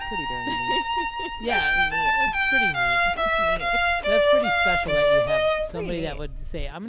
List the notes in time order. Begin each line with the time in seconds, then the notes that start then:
0.00 A#5
1.48 G5
1.91 A5
2.33 G5
2.73 F5
3.17 E5
3.59 F5
4.03 D5
4.43 F5
4.87 D5
5.27 D#5